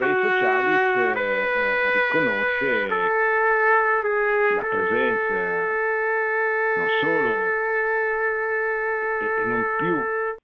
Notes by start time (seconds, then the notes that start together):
0.01 F#4
1.15 B4
2.90 A4
4.03 G#4
4.62 A4